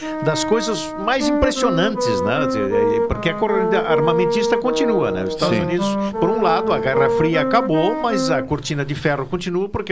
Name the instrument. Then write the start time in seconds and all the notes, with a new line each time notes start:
bassoon
0.00 D#4
1.19 D4
1.54 C4
1.94 B3
2.32 C4
2.69 A#3
3.11 G#3
3.45 A3
3.87 A#3
4.63 D#3
5.39 F3
5.77 G3
6.12 A3
6.92 A#3
7.31 C4
7.71 D#4
8.07 C4